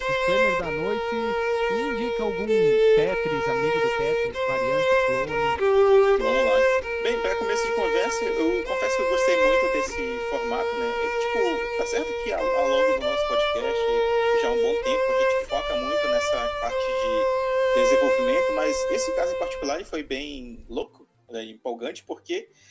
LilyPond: \new Staff \with { instrumentName = "violin" } { \time 4/4 \tempo 4 = 97 c''4 ais'2. | a'4 ais'2 c''4~ | c''8 ais'8 g'4 c''4 ais'4~ | ais'2 c''2 |
ais'1 | c''4 d''4 ais'2 | c''4 d''2 c''4~ | c''1 | }